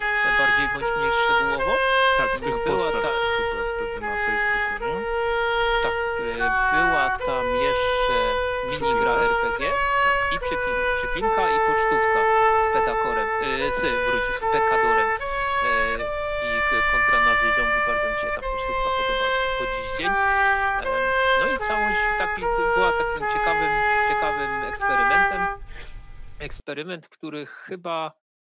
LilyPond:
\new Staff \with { instrumentName = "oboe" } { \time 4/4 \tempo 4 = 75 gis'4 ais'4 c''4 ais'4~ | ais'4 gis'4 ais'2 | fis'4 b'2 ais'4 | cis''4 b'4 a'2~ |
a'4 b'4 a'4 cis''4 | d''2. c''4~ | c''4 g'4 c''4 gis'4 | ais'4 gis'2 g'4 | }